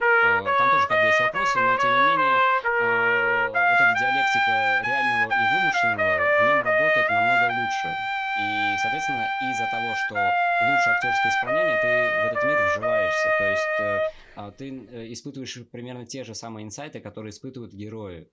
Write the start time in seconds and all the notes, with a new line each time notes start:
0.00 A#4
0.45 C#5
0.89 D#5
1.33 C#5
1.55 C5
1.77 C#5
2.17 C5
2.64 A#4
3.54 F5
3.94 G5
4.82 G#5
5.29 G5
5.73 F5
5.97 D#5
6.18 D5
6.64 D#5
7.08 F5
7.49 G5
10.14 F5
11.01 G5
11.46 D#5
12.34 D5
12.81 D#5